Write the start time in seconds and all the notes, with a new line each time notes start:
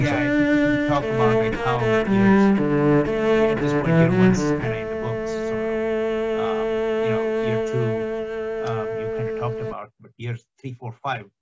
0.01 D4
1.01 A3
1.55 A#3
1.79 A3
2.05 G3
2.58 D3
3.05 A3
3.59 D3
3.85 E3
4.09 F#3
4.35 D3
4.62 A3